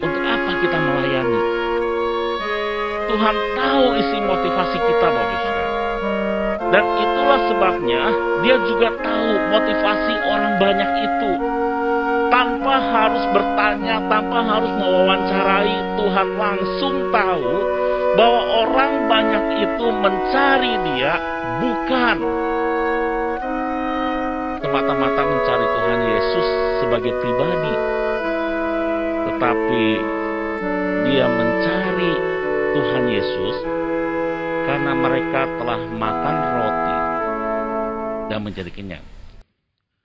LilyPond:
<<
  \new Staff \with { instrumentName = "flute" } { \time 4/4 \tempo 4 = 50 cis''2 dis''4 f''4~ | f''4 dis''8 f''4 cis''4 dis''8~ | dis''8 f''4 fis''4 f''4 fis''8~ | fis''4. cis''4 d''4 e''8~ |
e''8 fis''4 gis''4 fis''4.~ | fis''8 e''2 dis''4 e''8~ | e''8 cis''4 d''4 cis''8 b'4~ | b'2 gis'4 a'4 | }
  \new Staff \with { instrumentName = "oboe" } { \time 4/4 gis'4 ais'8 cis''4 c''8 cis''4~ | cis''4. c''4 ais'4 gis'8~ | gis'4. ais'4 b'4 ais'8~ | ais'2~ ais'8 b'4 a'8~ |
a'8 b'2 cis''4 dis''8~ | dis''8 cis''2 b'4.~ | b'8 a'2.~ a'8 | gis'2 e'2 | }
  \new Staff \with { instrumentName = "clarinet" } { \time 4/4 f'2 gis'2 | ais'4. f'2 dis'8~ | dis'8 cis'2.~ cis'8~ | cis'4. fis'2 e'8~ |
e'8 fis'4 e'2 dis'8~ | dis'8 gis'4 fis'2 e'8~ | e'4. d'8 e'8 fis'4. | e'2 b4 a4 | }
  \new Staff \with { instrumentName = "bassoon" } { \time 4/4 cis'8 c'8 ais4 gis4 cis'8 c'8 | ais8 gis8 g8 a4 ais4 c'8~ | c'8 cis'4 ais4 gis4 fis8~ | fis2~ fis8 b4 cis'8~ |
cis'8 dis'4 e'4 ais4 c'8~ | c'8 cis'8 b8 ais4 b8 a8 gis8~ | gis8 a8 gis8 fis4 e8 d4 | e2. cis4 | }
>>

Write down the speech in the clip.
Untuk apa kita melayani? Tuhan tahu isi motivasi kita Bapak Ibu sekalian. Dan itulah sebabnya dia juga tahu motivasi orang banyak itu tanpa harus bertanya, tanpa harus mewawancarai, Tuhan langsung tahu bahwa orang banyak itu mencari dia bukan semata-mata mencari Tuhan Yesus sebagai pribadi. Tetapi dia mencari Tuhan Yesus karena mereka telah makan roti dan menjadi kenyang.